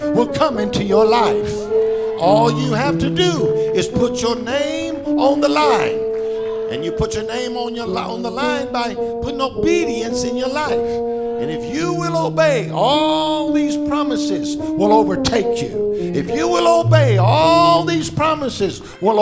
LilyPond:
\new Staff \with { instrumentName = "tuba" } { \time 4/4 \tempo 4 = 107 d'8 cis'8 b8 a8 gis4 a4 | d4 e4 a4 b4 | cis'4 d'4 a2~ | a2 fis4 b4 |
ais4 gis8 ais8 b4 ais4~ | ais4 dis2 dis'4 | d'2 dis'8 d'8 c'8 ais8 | gis8 f8 ais4 ais,4 dis4 | }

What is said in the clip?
will come into your life. All you have to do is put your name on the line. And you put your name on, your, on the line by putting obedience in your life. And if you will obey, all these promises will overtake you. If you will obey, all these promises will